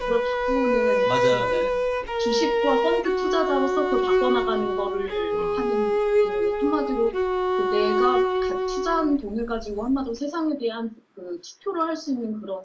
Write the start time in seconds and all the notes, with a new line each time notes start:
0.00 B4
2.06 A#4
3.04 F#4
5.09 G#4
7.12 F#4